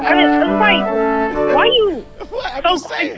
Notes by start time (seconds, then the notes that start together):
0.00 D4 A4 F#5
0.43 G3 B4 E5
0.66 C#4
0.77 B3
0.85 A3 A4
0.93 C#4
1.30 D3 F#4 D5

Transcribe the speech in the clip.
I mean, it's like, why you I'm so just saying.